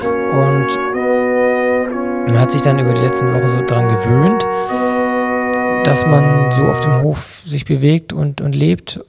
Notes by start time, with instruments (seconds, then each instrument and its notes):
0.00 tuba A#3, trombone C#4, horn F#4, trumpet C#5
0.93 tuba B3, trombone B3, trumpet D#5
1.89 trombone C#4, horn F4, trumpet C#5
2.81 tuba A#3, horn F#4
3.73 tuba F#3, trombone F#4, horn A#4
4.68 tuba B3, horn B4, trumpet D#5
6.08 tuba B2
6.58 horn A#4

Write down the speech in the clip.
Was. Und man hat sich dann über die letzten Wochen so dran gewöhnt, dass man so auf dem Hof sich bewegt und, und lebt.